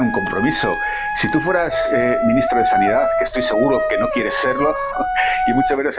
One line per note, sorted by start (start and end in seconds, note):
0.00 1.64 G#5
1.68 2.47 E5
2.47 2.87 F#5
2.87 3.28 E5
3.31 4.11 D#5
4.11 4.92 C#5
4.92 5.75 F#5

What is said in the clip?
un compromiso. Si tú fueras eh, ministro de Sanidad, que estoy seguro que no quieres serlo, y mucho menos